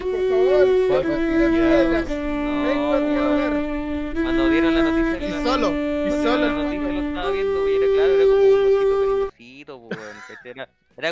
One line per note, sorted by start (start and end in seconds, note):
0.00 1.01 F#4
1.02 2.05 E4
2.07 4.14 D4
4.14 5.18 E4
5.19 7.22 D4
7.22 9.29 G4